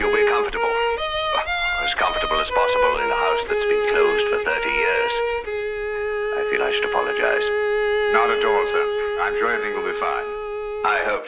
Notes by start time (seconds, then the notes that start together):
0.00 G#4
0.53 A#4
0.97 D#5
1.45 F5
1.99 D#5
2.49 B4
2.95 A#4
3.47 G#4
4.44 A#4
5.44 G#4